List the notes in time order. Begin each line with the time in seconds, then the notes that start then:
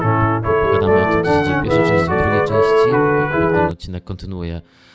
0.00 A2 C#4 E4 A4
0.42 A3 E4 A4 C#5
0.64 G3
0.85 F#3 A3 D5
1.05 E3
1.23 D3 D4 F#5
1.46 C#4
1.65 E3 B3 G#4 E5
2.06 F#3 F#4 A4 D5
2.26 G#3 B4
2.47 A3 E4 C#5
2.68 A4
2.89 D3 F#4 B4
3.30 E3 E4 G#4
3.52 D4